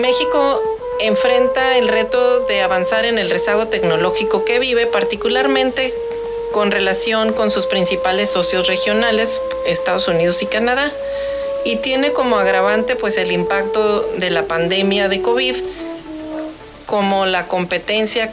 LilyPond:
\new Staff \with { instrumentName = "horn" } { \time 4/4 \tempo 4 = 116 b'4 a'8 b'8 c''4 b'4 | c''2 ais'4 a'4~ | a'4 ais'4 gis'4 ais'4~ | ais'2 c''2~ |
c''1~ | c''4 cis''2 b'4~ | b'4 a'2~ a'8 g'8 | fis'2~ fis'8 e'8 dis'4 | }